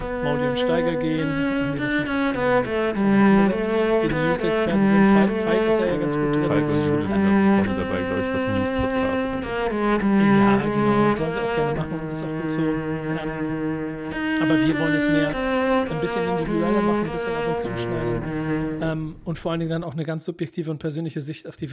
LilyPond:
\new Staff \with { instrumentName = "cello" } { \time 4/4 \tempo 4 = 102 b2 cis'4 d'8 cis'8 | b8 a8 g4 a4 b8 a8 | g4 a4 d2 | g4 c'2. |
ais8 gis8 g4 gis4 ais4 | dis1 | dis'4 d'4 c'4 ais4 | gis4 ais4 ais,4 dis4 | }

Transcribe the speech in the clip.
Mauli und Steiger gehen. Ach nee, das sind, warte mal, das waren noch andere, die News-Experten sind. Falk, Falk ist da ja ganz gut drin. Falk und Jule sind da vorne dabei, glaube ich, was News-Podcasts angeht. Ja, genau. Sollen sie auch gerne machen. Ist auch gut so. Ähm, aber wir wollen es mehr ein bisschen individueller machen, ein bisschen auf uns zuschneidern ähm, und vor allen Dingen dann auch eine ganz subjektive und persönliche Sicht auf die